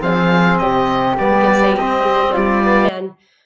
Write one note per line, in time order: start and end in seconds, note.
0.00 0.60 F3
0.00 1.17 C4
0.00 0.60 G#4
0.00 0.58 F5
0.58 1.18 C3
0.58 2.33 G4
0.58 1.16 D#5
1.18 1.76 G3
1.18 1.77 B3
1.18 1.76 D5
1.76 2.34 C4
1.76 2.63 C4
1.76 2.35 D#5
2.33 2.89 G3
2.33 2.89 F4
2.33 2.89 D5
2.63 2.89 B3